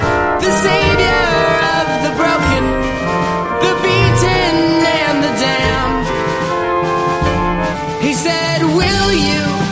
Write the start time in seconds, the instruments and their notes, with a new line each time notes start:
0.00 double bass G#3, trombone D4, saxophone F4, trumpet A#4
0.42 double bass G3, trombone D#4, saxophone A#4, trumpet D#5
0.65 double bass D#3
0.87 double bass A#3, trumpet F5
1.07 trombone D4
1.29 double bass D#3, trombone G4, trumpet D#5
1.71 trombone D#4, double bass D#4, trumpet G5
2.16 double bass D4, trombone F4, trumpet F5
2.57 double bass C4, trombone G4, trumpet D#5
3.00 double bass F3, trombone F4, saxophone A4
3.43 double bass A#3, saxophone A#4, trumpet D5
3.89 double bass A#2
4.30 double bass D#3, trombone D#4, trumpet G5
4.77 double bass D#4
5.60 trumpet A#5
5.82 trombone F4
6.04 double bass E4, trombone G4, saxophone C5
6.48 double bass F4, trombone F4, trumpet G#5
7.32 double bass F3
7.56 trombone D#4